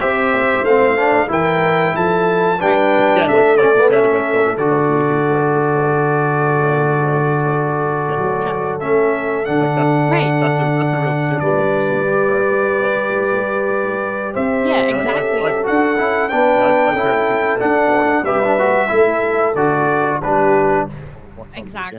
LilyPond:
<<
  \new Staff \with { instrumentName = "trumpet" } { \time 4/4 \tempo 4 = 92 e''4 f''4 g''4 a''4 | g''4 e''8 d''8 e''4 d''4~ | d''1~ | d''4. e''4 fis''4.~ |
fis''4. d''2~ d''8~ | d''2 e''2 | fis''4 g''2 fis''4 | e''2 d''4 b'4 | }
  \new Staff \with { instrumentName = "horn" } { \time 4/4 c''2 ais'4 a'4 | b'4 a'2.~ | a'1~ | a'1~ |
a'4. b'2~ b'8~ | b'2 c''4 a'4~ | a'4 b'4 a'2 | b'4 a'2 g'4 | }
  \new Staff \with { instrumentName = "trombone" } { \time 4/4 g'4 c'8 d'8 e'2 | d'4. cis'16 b16 cis'4 fis'4~ | fis'1~ | fis'4. cis'4 d'4.~ |
d'2~ d'8 g'4.~ | g'1 | fis'8 e'8 d'4 e'4 d'4 | g'16 d'16 fis'8 e'4 fis'4 d'4 | }
  \new Staff \with { instrumentName = "tuba" } { \time 4/4 c'4 a4 e4 f4 | g4 a2 d4~ | d1~ | d8 fis4 a4 d4.~ |
d4. g2~ g8~ | g2 c'4 cis'4 | d'8 cis'8 b4 cis'4 d'4 | g4 a4 d4 g4 | }
>>